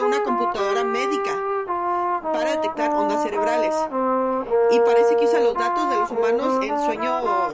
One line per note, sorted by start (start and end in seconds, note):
0.00 0.26 G#4
0.26 0.54 F4
0.57 1.67 G4
1.67 2.22 F4
2.22 2.75 D#4
2.75 3.31 D4
3.35 3.90 D#4
3.90 4.45 C4
4.46 5.54 A#3
5.54 6.10 F4
6.12 6.39 A#3
6.39 6.67 C4
6.67 6.95 D4
6.95 7.23 E4
7.25 7.51 F4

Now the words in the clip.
una computadora médica para detectar ondas cerebrales. Y parece que usa los datos de los humanos en sueño